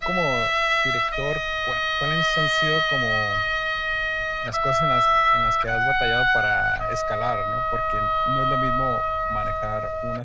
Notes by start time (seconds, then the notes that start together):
0.01 E5
1.11 D#5
4.52 E5
5.67 F#5
6.79 D#5